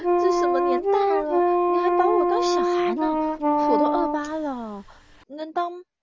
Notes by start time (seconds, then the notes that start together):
0.00 F4
0.80 G4
1.26 F4
2.94 D#4
3.37 D4